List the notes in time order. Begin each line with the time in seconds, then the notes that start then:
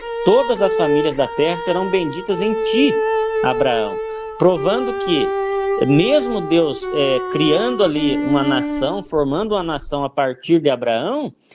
0.00 A#4
0.56 A4
1.16 A#4
2.29 A4
4.53 G4
6.80 F#4
7.91 D4